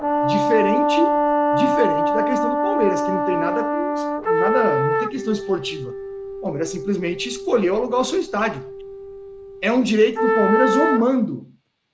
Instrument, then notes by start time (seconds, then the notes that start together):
trombone
0.00 D4
4.25 A4
5.09 G4
10.15 A4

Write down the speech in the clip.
diferente, diferente da questão do Palmeiras, que não tem nada com nada, não tem questão esportiva. O Palmeiras simplesmente escolheu alugar o seu estádio. É um direito do Palmeiras o mando.